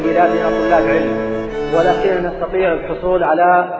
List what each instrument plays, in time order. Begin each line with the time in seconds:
0.00 cello A3, viola A3, violin E4 C#5
0.73 cello A2
1.48 cello D3, violin A4 F#5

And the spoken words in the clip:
بلادنا طلاب علم. ولكننا نستطيع الحصول على